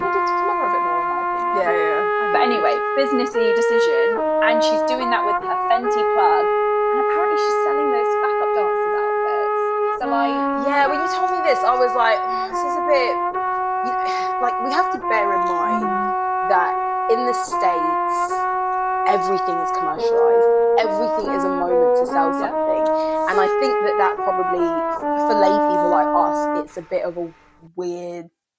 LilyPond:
\new Staff \with { instrumentName = "trombone" } { \time 4/4 \tempo 4 = 72 f'2 gis'2 | ais'4 dis'4 f'8 fis'8 gis'4~ | gis'1 | cis'4 fis'2 f'4 |
fis'2 f'4 fis'4~ | fis'4 f'4 fis'2 | ais4 dis'8 cis'8 b8 cis'8 dis'4 | gis'4 fis'8 e'8 d'2 | }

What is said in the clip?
needed to deliver a bit more in my opinion. Yeah, yeah. But anyway businessy decision and she's doing that with her fenty plug and apparently she's selling those backup dancers outfits. So like Yeah, when you told me this, I was like, "Mm, this is a bit. You know, like we have to bear in mind Mm. that in the states, everything is commercialized. Everything is a moment to sell Yeah. something, and I think that that probably for lay people like us, it's a bit of a weird